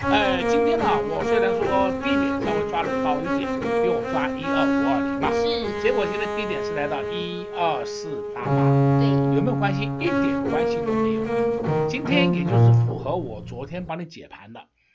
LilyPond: \new Staff \with { instrumentName = "double bass" } { \time 4/4 \tempo 4 = 149 cis'8 c'8 ais4 gis4 ais4 | c'4 cis'4 gis4 c'4 | cis'8 c'8 ais4 c'4 cis'4~ | cis'4 ais4 gis2~ |
gis1~ | gis4 cis2.~ | cis4 cis'4 ais4 a4 | ais4 dis4 f4 ais,4 | }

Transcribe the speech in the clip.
呃，今天呢，我虽然说低点稍微抓的高一点，因为我抓一二五二零嘛，是，结果现在低点是来到一二四八八，对，有没有关系？一点关系都没有了。今天也就是符合我昨天帮你解盘的，